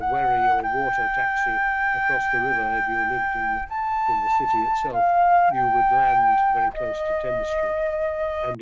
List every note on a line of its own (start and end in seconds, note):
0.00 0.61 F#5
0.62 3.68 G5
3.68 4.91 A5
4.92 5.50 F5
5.50 6.73 G5
6.73 8.55 D#5